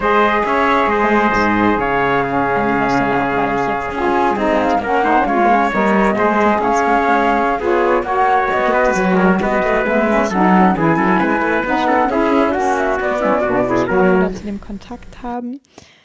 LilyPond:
<<
  \new Staff \with { instrumentName = "flute" } { \time 4/4 \tempo 4 = 134 dis''4 e''4 dis''2 | f''1~ | f''8. gis''4 dis''8 f''8 fis''4 f''16~ | f''8. dis''2 f''4~ f''16~ |
f''4 cis''4 fis''4 dis''4 | cis''4 dis''4 e''4 fis''4 | gis''2 fis''4 e''4 | fis''8 e''8 d''2 cis''4 | }
  \new Staff \with { instrumentName = "trumpet" } { \time 4/4 c''4 cis''4 c''2 | cis''4 gis'2.~ | gis'2~ gis'8. ais'8 c''8 cis''16~ | cis''4.~ cis''16 c''4 cis''4~ cis''16~ |
cis''4 gis'4 cis''4. b'8~ | b'8 ais'8 b'2 a'4 | gis'8 a'8 b'4. a'8 gis'4 | fis'4. e'8 fis'8 gis'8 ais'4 | }
  \new Staff \with { instrumentName = "saxophone" } { \time 4/4 gis'1~ | gis'4 cis'2.~ | cis'8. f'4 dis'4 cis'8 dis'8 f'16~ | f'16 cis'8 ais'4 gis'2~ gis'16~ |
gis'4 f'4 fis'2~ | fis'2 b8 cis'8 dis'4 | e'2 dis'4 e'4 | cis'4 b8 cis'8 d'8 e'8 fis'4 | }
  \new Staff \with { instrumentName = "cello" } { \time 4/4 gis4 cis'4 gis4 gis,4 | cis1~ | cis8. cis'4 c'4 ais4 gis16~ | gis8. g4 gis4 cis'4~ cis'16~ |
cis'4 b4 ais4 b4 | fis4 b8 a8 gis4 fis4 | e8 fis8 gis8 a8 b4 cis'4 | ais4 b4 b,4 fis4 | }
>>